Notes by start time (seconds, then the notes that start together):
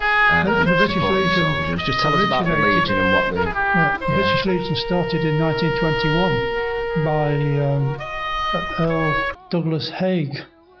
0.00 G#4
0.46 A#4
0.65 C5
0.87 C#5
1.77 D#5
2.44 C#5
2.87 C5
3.35 A#4
3.45 G#4
3.54 G4
4.01 C5
4.46 A#4
7.98 D#5
8.88 C#5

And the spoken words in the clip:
Um, The- the British Legion soldiers. Just tell us about the Legion and what the. Uh, the Yeah. British Legion started in 1921 by um, Earl Douglas Haig,